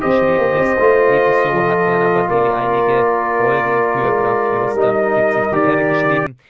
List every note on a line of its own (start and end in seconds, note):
0.00 0.38 C4
0.00 0.76 G4
0.00 1.53 C5
0.00 2.29 D#5
0.38 0.57 A#3
0.57 0.76 C4
0.79 1.51 A3
0.79 4.76 F4
1.51 2.27 F3
1.51 2.28 A4
2.28 4.01 A#3
2.28 6.27 A#4
2.28 4.76 D5
4.02 4.73 G#3
4.73 5.49 G3
4.73 5.52 D#4
4.80 5.54 D#5
5.51 6.27 D#3
5.51 6.27 G4
5.51 6.27 D5